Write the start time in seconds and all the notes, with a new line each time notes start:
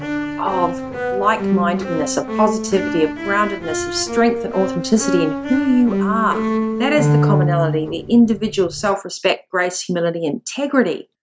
0.00 D4
0.48 C4
0.93 B3
1.37 G3
1.83 C4
2.28 A3
2.73 D4
3.16 E4
3.62 F4
4.07 A#3
4.51 C4
4.98 C#4
5.43 D4
5.85 G3
6.33 A3
6.98 D3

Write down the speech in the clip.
of like mindedness, of positivity, of groundedness, of strength and authenticity in who you are. That is the commonality, the individual self respect, grace, humility, integrity.